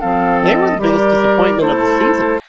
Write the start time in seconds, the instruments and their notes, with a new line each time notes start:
0.00 bassoon F3, clarinet C4, oboe A4, flute F5
0.41 flute D#5
0.77 bassoon G3, clarinet G4, oboe A#4, flute D5
1.59 bassoon A3, clarinet E4, oboe A4, flute C5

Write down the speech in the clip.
They were the biggest disappointment of the season.